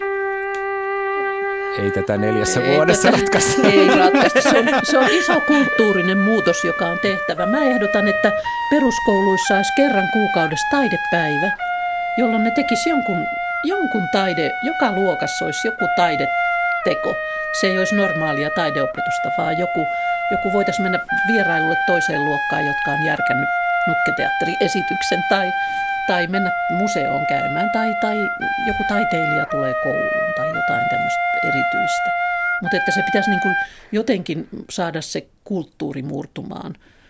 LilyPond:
\new Staff \with { instrumentName = "trumpet" } { \time 4/4 \tempo 4 = 57 g'2 fis'4 g'4 | d''2. dis''4 | ais''4 g''4 gis''4 f''4~ | f''4 fis''2 f''4 |
dis''2 f''2 | g''4 gis''4 f''4 g''4~ | g''4 f''2 g''8 f''8 | dis''4 f''2 g''4 | }